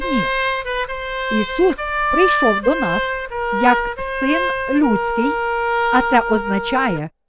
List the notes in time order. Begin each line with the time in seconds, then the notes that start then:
0.00 C5
0.64 B4
0.88 C5
1.77 D5
2.63 C5
3.30 A#4
3.96 C5
4.81 A#4